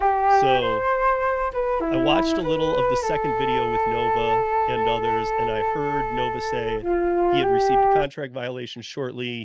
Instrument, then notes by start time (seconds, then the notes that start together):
flute
0.00 G4
0.61 C5
1.53 B4
1.80 E4
2.43 B4
3.02 A4
6.82 F4
7.42 G4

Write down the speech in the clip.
so I watched a little of the second video with Nova and others, and I heard Nova say he had received a contract violation shortly.